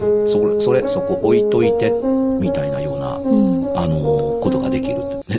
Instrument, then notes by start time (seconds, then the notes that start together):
tuba
0.00 G#3
0.81 C#4
1.21 G#3
1.61 A#3
2.01 C4
2.44 C#4
3.23 C4
3.61 C#4
4.03 A#3
4.44 C4
4.82 C#4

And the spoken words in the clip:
それ、それ、そこ置いといて、みたいなような、あのーことができるって。